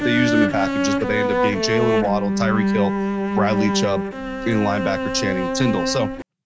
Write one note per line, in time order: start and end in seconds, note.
0.00 0.50 D4
0.50 1.01 C#4
1.01 1.52 B3
1.52 2.04 A3
2.05 4.11 G3
4.11 6.18 C4